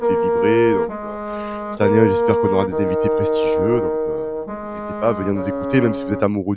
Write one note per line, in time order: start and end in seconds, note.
0.00 0.88 A#3
0.88 1.77 G#3
1.79 2.68 A#3
2.70 4.46 D#3
4.46 5.32 G#3
5.32 6.22 C#3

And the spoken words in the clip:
fait vibrer. Donc, euh, cette année, j'espère qu'on aura des invités prestigieux. Donc, n'hésitez pas à venir nous écouter, même si vous êtes amoureux